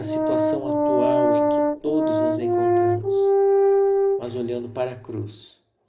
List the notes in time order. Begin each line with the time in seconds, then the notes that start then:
0.00 D#4
0.58 D4
1.83 D#4
2.39 F4
3.03 G4